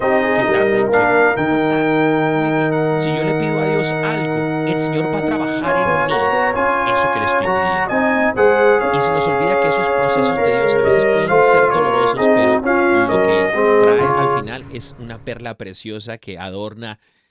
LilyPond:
<<
  \new Staff \with { instrumentName = "trumpet" } { \time 4/4 \tempo 4 = 133 dis''2 f''4 g''4~ | g''2 fis''2~ | fis''1~ | fis''8 gis''4 ais''4 gis''4.~ |
gis''8 ais''4 gis''4 fis''4 f''8~ | f''1 | dis''4 f''4 cis''4 dis''4 | f''4 dis''2 cis''4 | }
  \new Staff \with { instrumentName = "horn" } { \time 4/4 g'8 gis'8 ais'2.~ | ais'1~ | ais'1~ | ais'8 cis''2.~ cis''8~ |
cis''4. dis''4 c''4 cis''8~ | cis''1~ | cis''4 c''4 ais'4 gis'8 fis'8 | f'4 ais'4 gis'2 | }
  \new Staff \with { instrumentName = "trombone" } { \time 4/4 dis'2 d'4 dis'4~ | dis'1~ | dis'1~ | dis'8 f'4 fis'4 f'4.~ |
f'8 fis'4 dis'4 gis'4.~ | gis'2. ais'4~ | ais'4 f'2 dis'4 | cis'2 c'4 f'4 | }
  \new Staff \with { instrumentName = "tuba" } { \time 4/4 c'4 g4 ais4 dis4~ | dis1~ | dis2.~ dis8 dis'8~ | dis'8 cis'8 b8 ais8 b8 cis'4.~ |
cis'8 fis4 c'4 gis4 cis'8~ | cis'2~ cis'8 c'8 ais8 gis8 | g4 a4 ais4 c'4 | cis'4 fis4 gis4 cis4 | }
>>